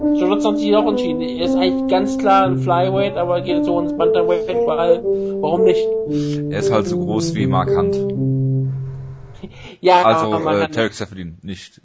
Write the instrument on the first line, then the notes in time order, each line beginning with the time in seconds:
tuba
0.00 D4
0.90 B3
1.42 C4
2.44 C3
2.95 C#4
3.48 D4
3.98 A3
4.51 A#3
5.02 G3
5.55 A3
6.06 D3
6.59 G3
6.84 F3
7.09 E3
7.38 C3
7.65 G3
8.14 C3